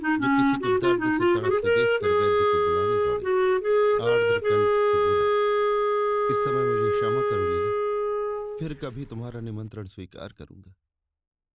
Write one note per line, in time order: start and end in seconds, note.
0.00 0.18 D#4
0.18 0.58 C#4
0.59 0.79 F#4
0.80 0.98 F4
0.98 1.18 D#4
1.18 1.38 F4
1.40 1.49 F#4
1.49 1.59 G#4
1.62 2.00 A#4
2.00 3.21 G#4
3.21 3.61 F#4
3.61 4.01 G#4
4.02 4.41 A#4
4.41 8.64 G#4